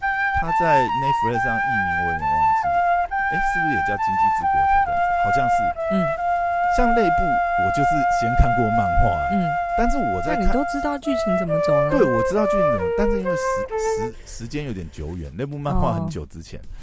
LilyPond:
\new Staff \with { instrumentName = "flute" } { \time 4/4 \tempo 4 = 136 g''4 a''4 ais''4 g''4~ | g''4 a''4 f''4 g''4~ | g''4 a''4 g''4 f''4~ | f''4 e''4 f''2~ |
f''1~ | f''1~ | f''4 e''4 d''4 c''4 | d''4 ais'4 c''4 a'4 | }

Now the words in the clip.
他在 Netflix 上译名，我有点忘记了，哎、是不是也叫《经济之国的挑战者》？好像是。嗯像内部，我就是先看过漫画，嗯，但是我在看，那你都知道剧情怎么走了？对，我知道剧情怎么，但是因为时时时间有点久远，那部漫画很久之前，